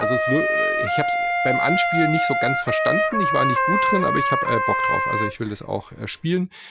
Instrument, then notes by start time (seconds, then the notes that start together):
trumpet
0.00 D#5
0.86 F5
2.66 D#5
3.12 C#5
3.55 C5
3.99 C#5
4.45 C5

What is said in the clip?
Also es ich habe es beim Anspielen nicht so ganz verstanden. Ich war nicht gut drin, aber ich habe äh, Bock drauf. Also ich will das auch äh, spielen.